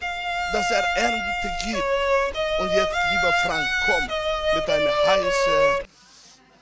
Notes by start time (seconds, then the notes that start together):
0.01 F5
1.73 C#5
2.34 D#5
2.92 F5
3.50 F#5
4.08 D#5
4.68 D5
5.22 C#5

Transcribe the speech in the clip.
dass er Ernte gibt. Und jetzt, lieber Frank, komm mit einer heißen